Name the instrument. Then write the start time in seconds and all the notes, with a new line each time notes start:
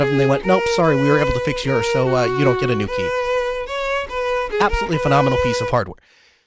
violin
0.00 G#4
0.43 A#4
0.82 B4
1.65 A#4
2.05 F#4
2.87 B4
3.66 C#5
4.09 B4
4.50 G#4
4.69 A#4
4.92 B4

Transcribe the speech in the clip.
of them. They went, "Nope, sorry, we were able to fix yours, so uh, you don't get a new key." Absolutely phenomenal piece of hardware.